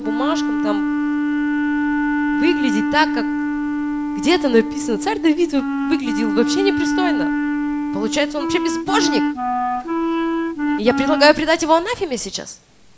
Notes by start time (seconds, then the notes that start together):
0.00 D4
5.53 C#4
6.02 D4
8.36 E4
8.84 D4
9.33 B3
9.84 E4
10.55 D4
10.82 C#4